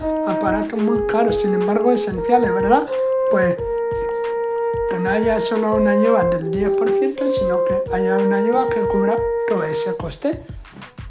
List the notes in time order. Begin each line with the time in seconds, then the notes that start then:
0.00 D#4
0.71 G#4
2.14 A#4
2.87 C5
3.57 A#4
5.69 C5
6.41 G4
7.16 C5
7.87 A#4